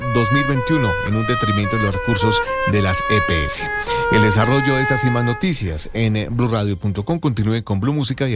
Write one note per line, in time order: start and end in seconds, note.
0.00 0.54 C#5
0.54 1.09 B4
1.11 1.62 D#5
1.62 1.90 C#5
1.92 2.19 B4
2.19 2.45 A#4
2.45 2.72 C5
2.72 3.55 C#5
3.58 3.85 G#4
3.86 4.38 A#4
4.38 5.48 G#4